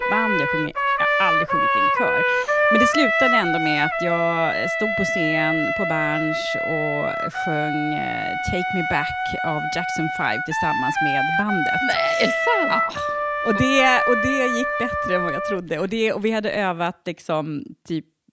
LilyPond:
\new Staff \with { instrumentName = "trumpet" } { \time 4/4 \tempo 4 = 123 b'4. cis''8 d''4 cis''4 | b'4 d''4 e''4 fis''4 | e''1~ | e''2. fis''4~ |
fis''1~ | fis''4. a''4 g''4 fis''8~ | fis''8 e''2 d''4.~ | d''1 | }